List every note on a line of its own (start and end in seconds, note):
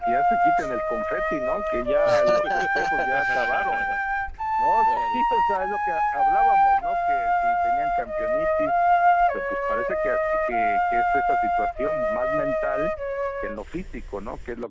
0.00 0.60 F5
0.60 1.84 D#5
1.85 2.45 D5
2.45 4.30 G5
4.38 4.96 A5
4.96 5.58 A#5
5.58 6.18 G#5
6.18 6.80 G5
6.81 8.04 F5
8.05 8.66 D#5
8.66 9.28 F5
9.28 9.88 C#5
9.88 10.50 D#5
10.50 11.74 F5
11.75 12.96 D#5
12.96 13.58 C#5